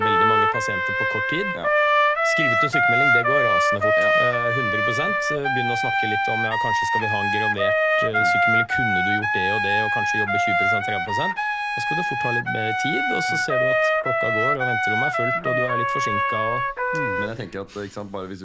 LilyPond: \new Staff \with { instrumentName = "trumpet" } { \time 4/4 \tempo 4 = 111 a'4 c''2 d''4 | e''4 f''4 d''4 dis''4 | d''2 g''2 | ais''4 gis''4 dis''4 f''4 |
fis''4 gis''2 f''4 | fis''8 ais''8 gis''2 fis''4~ | fis''4 dis''4 e''4 fis''4 | e''8 dis''8 cis''2 b'4 | }